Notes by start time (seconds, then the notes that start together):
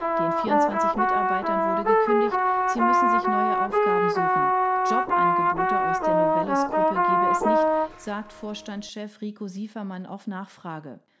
0.00 E4
0.48 D4
0.72 E4
0.97 F#4
1.43 E4
1.85 A4
2.07 G#4
2.31 F#4
2.78 F4
3.23 F#4
3.72 G#4
4.15 F#4
5.09 F4
5.57 F#4
6.01 D#4
6.46 C#4
6.72 D#4
6.95 F4
7.43 D#4